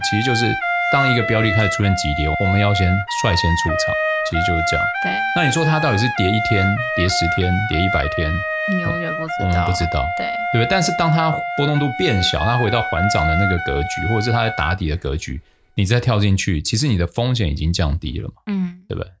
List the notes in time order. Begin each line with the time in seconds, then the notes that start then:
0.00 G5
0.61 F5
1.18 E5
1.82 F5
3.07 A#5
3.68 D#5
4.33 F5
4.94 G5
5.54 G#5
6.15 F5
6.76 D#5
7.08 F5
7.41 F#5
7.72 F5
8.02 D#5
9.27 F5
11.73 F#5
12.37 G#5
12.66 F#5
12.96 F5
13.56 F#5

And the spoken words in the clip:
其实就是当一个标的开始出现急跌，我们要先率先出场，其实就是这样。对，那你说它到底是跌一天、跌十天、跌一百天？你永远不知道，我们不知道，对对不对？但是当它波动度变小，它回到缓涨的那个格局，或者是它在打底的格局，你再跳进去，其实你的风险已经降低了嘛，嗯，对不对？